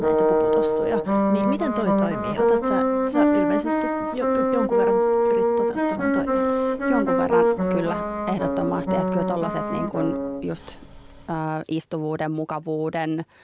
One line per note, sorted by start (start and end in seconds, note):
0.00 1.04 D#3
1.05 1.57 G3
1.58 1.84 G#3
1.84 2.09 G3
2.09 2.35 G#3
2.36 2.60 A#3
2.60 3.12 C4
3.12 3.64 D4
3.64 4.16 D#4
4.20 4.69 C4
4.69 5.73 A#3
5.74 5.97 D#4
5.97 6.23 C#4
6.25 6.78 C4
6.78 7.05 C#4
7.05 7.28 C4
7.28 7.54 A#3
7.57 7.83 F#3
7.84 8.36 G#3
8.36 8.86 C#3
8.86 9.38 F#3
9.40 9.91 G#3
9.91 10.43 C#3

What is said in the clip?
näitä puputossuja. Niin miten toi toimii? Otat sä sä ilmeisesti jo, jonkun verran pyrit toteuttamaan toiveita. Jonkun verran kyllä, ehdottomasti. Että kyllä tollaset niin kuin just istuvuuden, mukavuuden,